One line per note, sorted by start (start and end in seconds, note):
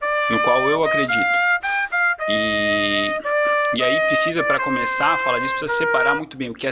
0.01 0.82 D5
0.84 1.07 D#5
1.07 1.61 F5
1.62 1.89 G5
1.91 2.18 F5
2.18 3.23 D#5
3.23 3.77 D5
3.79 4.33 D#5
4.37 4.58 D5
4.58 5.66 C5
5.67 6.20 A#4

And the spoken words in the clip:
no qual eu acredito. E e aí precisa, para começar a falar disso, precisa separar muito bem o que é